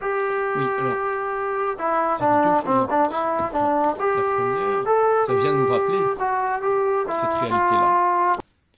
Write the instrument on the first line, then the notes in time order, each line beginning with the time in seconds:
trombone
0.01 G4
1.78 E4
2.20 D4
2.65 C4
2.90 D4
3.10 E4
3.52 D4
3.99 G4
4.85 A4
5.28 G4
6.19 F#4
6.62 G4
7.07 E4
7.50 F4